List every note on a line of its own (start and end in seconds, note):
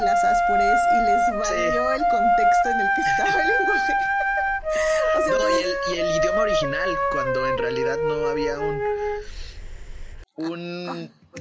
0.00 1.31 F5
1.31 1.97 D#5
1.98 2.63 F5
2.63 4.61 G5
4.62 5.28 D#5
5.28 5.61 C5
5.61 5.94 C#5
5.96 6.61 D#5
6.61 7.25 C#5
7.25 7.56 C5
7.56 8.55 A#4
8.57 9.22 G#4